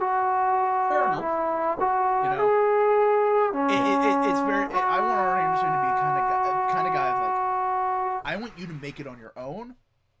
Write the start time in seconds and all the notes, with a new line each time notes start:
0.00 F#4
1.19 E4
1.80 F#4
2.37 G#4
3.52 C#4
4.72 F#4